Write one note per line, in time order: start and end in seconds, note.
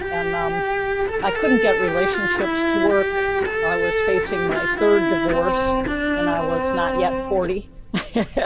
0.00 1.06 G4
1.07 1.21 A4
1.22 1.35 A#4
1.35 1.88 A4
1.88 2.14 G4
2.14 2.40 F4
2.42 2.90 E4
2.90 3.43 G4
3.45 4.25 A4
4.25 4.52 G4
4.54 4.77 F4
4.77 5.30 E4
5.31 5.85 C4
5.86 6.37 D4
6.37 7.43 C4